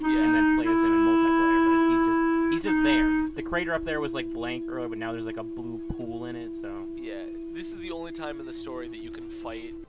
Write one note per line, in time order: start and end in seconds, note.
0.00 0.62 D#4
0.62 2.60 E4
2.63 3.28 D#4
3.28 9.84 E4